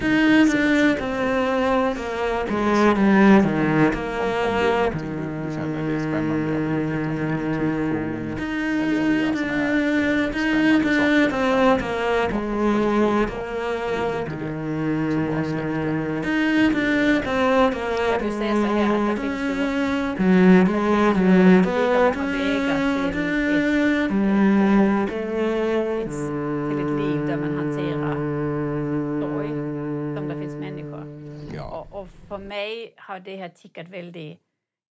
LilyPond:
\new Staff \with { instrumentName = "cello" } { \time 4/4 \tempo 4 = 61 dis'8 d'8 c'4 ais8 gis8 g8 dis8 | ais4 dis2.~ | dis8 dis'4 d'4 dis'8 d'8 c'8 | ais8 gis4 ais4 dis4.~ |
dis8 dis'8 d'8 c'8 ais8 gis4 cis'8~ | cis'8 fis8 gis8 fis8 b8 cis'4 d'8~ | d'8 g4 a4 d4.~ | d1 | }